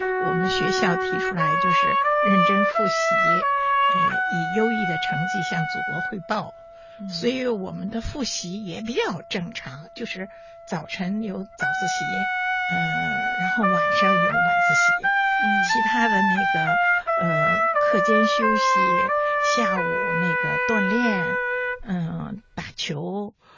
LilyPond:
\new Staff \with { instrumentName = "trumpet" } { \time 4/4 \tempo 4 = 88 fis'2 cis''4 d''4 | e''4 cis''4 fis''2~ | fis''4 e''2.~ | e''1~ |
e''4 fis''2. | d''4 f''4 g''4 a''4 | g''8 f''8 e''4 d''4 c''4 | d''4 b'2. | }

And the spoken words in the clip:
我们学校提出来，就是认真复习，呃，以优异的成绩向祖国汇报。所以我们的复习也比较正常，就是早晨有早自习，呃，然后晚上有晚自习。嗯，其他的那个呃，课间休息，下午那个锻炼，嗯，打球，